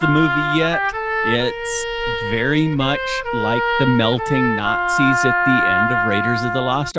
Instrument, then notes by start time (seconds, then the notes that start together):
oboe
0.00 F4
0.71 G4
0.92 A4
1.37 A#4
2.79 C5
3.24 A#4
4.17 A4
4.62 F4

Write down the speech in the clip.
the movie yet, it's very much like the melting Nazis at the end of Raiders of the Lost